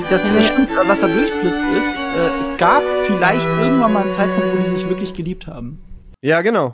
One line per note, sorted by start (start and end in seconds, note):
0.00 0.67 B3
0.00 0.64 D5
0.00 0.67 G5
0.07 0.67 D4
0.67 1.29 C#4
0.67 1.31 E4
0.67 0.81 A4
0.67 0.99 A5
0.81 0.95 F5
0.95 1.59 A4
0.95 1.28 G5
1.28 1.92 D4
1.28 1.95 D4
1.28 2.56 F#5
1.62 1.94 B4
1.95 2.57 A#3
1.95 2.58 C#4
1.95 2.59 C#5
2.57 3.20 B3
2.57 3.22 F#4
2.57 5.14 B4
2.57 3.22 D5
3.20 3.84 E3
3.20 3.87 G4
3.20 3.86 E5
3.86 5.13 F#3
3.86 5.14 F#4
3.86 5.13 C#5